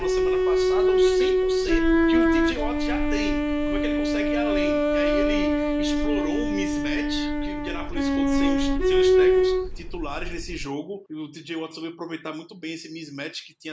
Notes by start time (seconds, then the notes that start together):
0.00 F#4
1.68 E4
2.56 D4
7.94 C#4
8.79 F#4